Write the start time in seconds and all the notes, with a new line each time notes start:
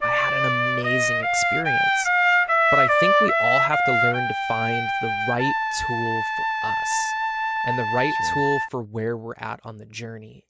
0.01 D5
0.83 D#5
1.22 F5
1.65 G5
2.05 F5
2.48 E5
2.88 D5
3.28 E5
3.71 F5
4.13 G5
5.38 A5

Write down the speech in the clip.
I had an amazing experience. But I think we all have to learn to find the right tool for us and the right Sure. tool for where we're at on the journey.